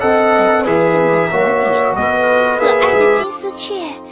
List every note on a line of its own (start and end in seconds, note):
0.00 0.66 C4
0.00 0.64 A4
0.00 0.62 D#5
0.00 0.65 F#5
0.62 1.31 E3
0.62 1.30 G#4
0.62 1.27 B4
0.62 1.95 E5
1.29 1.96 A#3
1.29 2.59 F#4
1.29 1.95 C#5
1.95 2.59 B3
1.95 3.24 B4
1.95 2.59 D#5
2.59 2.92 A#3
2.59 3.24 G#4
2.59 3.24 E5
2.93 3.24 G#3